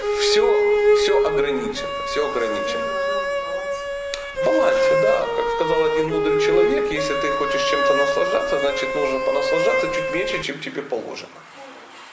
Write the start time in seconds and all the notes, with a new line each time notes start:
0.00 G#4
1.75 C#5
4.35 C5
5.21 A#4
6.08 G#4
6.94 C#5
8.68 C5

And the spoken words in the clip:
все, все ограничено, все ограничено. В балансе, да. Как сказал один мудрый человек, если ты хочешь чем-то наслаждаться, значит нужно понаслаждаться чуть меньше, чем тебе положено.